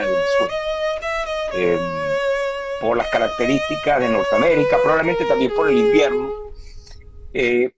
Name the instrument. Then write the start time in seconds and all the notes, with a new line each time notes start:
violin
0.00 C#5
0.49 D#5
1.01 E5
1.25 D#5
1.50 C#5
3.00 D#5
4.00 C#5
4.49 B4
5.03 A#4
5.48 G#4